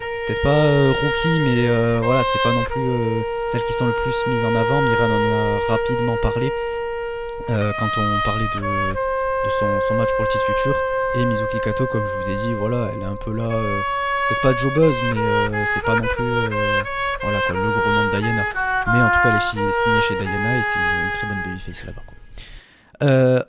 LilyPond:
\new Staff \with { instrumentName = "oboe" } { \time 4/4 \tempo 4 = 89 ais'2. c''4 | ais'1~ | ais'2.~ ais'16 dis''8.~ | dis''8. cis''8 c''2~ c''8.~ |
c''1 | cis''2 c''8 ais'8 gis'8 ais'16 b'16 | ais'8 c''8 cis''8 c''8 ais'4 gis'8 fis'8 | f'4 ais'4 gis'2 | }